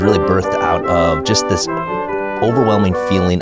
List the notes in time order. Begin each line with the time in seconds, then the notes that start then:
0.00 G3 B3 D4 G4
0.20 C4
0.41 B3 D4 G4 D5
0.82 C4 E5
1.23 B3 D4 D5
1.63 E3 E4 C5
1.86 F#3 D4 A4
2.07 G3 G4 B4
2.36 F#4
2.47 A3 C#4 E4 A4
2.88 B3 F#4 B4 D5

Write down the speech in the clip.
really birthed out of just this overwhelming feeling